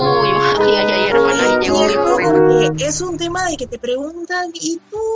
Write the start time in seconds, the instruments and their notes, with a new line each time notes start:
0.00 tuba C#3, trombone F4, horn G#4, trumpet C#5
0.55 tuba G#3, trombone D#4, trumpet B4
1.10 tuba A#3, trombone C#4, trumpet A#4
1.38 tuba B3, trombone D#4, horn F#4
1.66 trombone G#3, tuba C#4, trumpet G#4
1.92 trombone C#4, horn F4
2.05 trombone B3
2.19 tuba D#3, trombone A#3, trumpet F#4, horn F#4